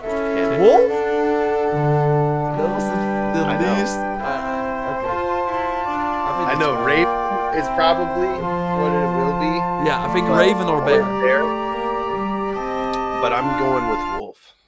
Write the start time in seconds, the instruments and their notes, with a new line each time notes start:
0.00 double bass C#4, trombone E4, viola A4, flute E5
0.86 trombone D4, double bass D4, flute F#5
1.72 double bass D3
2.54 double bass G3, viola B4, flute G5
4.19 double bass C4, trombone E4, viola C5
5.02 double bass F4, trombone F4, flute A5
5.45 double bass E4
5.84 double bass D4, viola D5
6.29 double bass C4
6.70 double bass A#3, flute G5
7.55 double bass C4, trombone E4, viola C5
8.38 double bass F3, trombone F4, flute A5
10.02 double bass A3, viola D5
10.86 double bass G3, trombone G4, flute A#5
11.30 double bass A3
11.70 double bass A#3
12.13 double bass G3
12.53 double bass C4, viola D#5, flute A5
13.37 double bass D4, trombone F4, viola F5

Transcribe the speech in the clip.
handed. Wolf? That was the the I least. I I okay. I think I know fine. Raven is probably what it will be. Yeah, I think but- Raven or bear. But I'm going with wolf.